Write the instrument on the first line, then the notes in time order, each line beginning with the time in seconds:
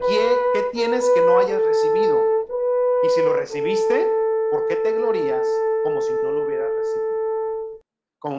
horn
0.00 B4
0.75 A#4
0.98 B4
1.47 A4
2.49 B4
3.49 A4